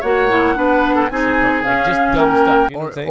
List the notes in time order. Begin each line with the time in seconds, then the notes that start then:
0.00 A#3 F#4 C#5 F#5
0.29 E4
0.55 B3 D4 B4
0.95 A4
1.09 C4 D#4 G#4 G#5
1.62 C#4 F5
2.17 A#3 A#4 G5